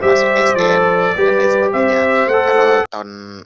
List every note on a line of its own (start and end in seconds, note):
0.00 0.55 G3
0.00 0.57 G4
0.00 1.15 C5
0.00 0.55 E5
0.55 1.12 F3
0.55 1.15 A4
0.55 1.69 D5
1.15 1.73 G3
1.15 2.30 G4
1.15 1.71 B4
1.71 2.26 C4
1.71 2.85 C5
1.71 2.28 E5
2.26 2.83 A3
2.26 2.86 A4
2.26 2.85 F#5